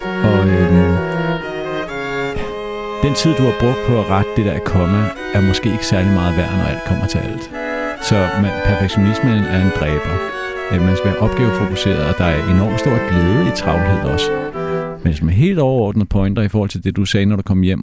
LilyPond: <<
  \new Staff \with { instrumentName = "violin" } { \time 4/4 \tempo 4 = 128 cis''2. dis''4 | f''4 dis''2.~ | dis''2 e''4 fis''4 | gis''1 |
e''4 fis''4 g''4 e''4 | fis''4 e''4 fis''8 e''8 d''4 | cis''4 d''4 e''4 c''4 | d''4 b'4 a'4 g'4 | }
  \new Staff \with { instrumentName = "oboe" } { \time 4/4 ais'4 gis'8 ais'2 c''8 | cis''4 c''2.~ | c''2 cis''4 b'4~ | b'1 |
gis'4 a'4 b'4 a'4~ | a'8 b'8 cis''2 b'4 | ais'4 b'2 a'4~ | a'4 g'4 fis'4 e'4 | }
  \new Staff \with { instrumentName = "horn" } { \time 4/4 fis'4 gis'4 fis'8 f'8 fis'4 | gis'1~ | gis'2. fis'4 | e'1 |
b4 cis'4 d'4 e'4 | fis'8 gis'8 a'8 g'8 fis'2~ | fis'2 e'2 | d'2~ d'8 c'8 b4 | }
  \new Staff \with { instrumentName = "cello" } { \time 4/4 fis4 f4 e4 dis4 | cis4 gis2.~ | gis2 cis'4 dis'4 | e'1 |
d'4 cis'4 b4 cis'4 | d'4 a4 ais4 b4 | fis4 b4 gis4 a8 g8 | fis4 g4 d4 e4 | }
>>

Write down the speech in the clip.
og øh, den tid, du har brugt på at rette det der komma, er måske ikke særlig meget værd, når alt kommer til alt. Så perfektionismen er en dræber. Øh, man skal være opgavefokuseret, og der er enormt stor glæde i travlhed også. Men som helt overordnet pointer i forhold til det, du sagde, når du kom hjem,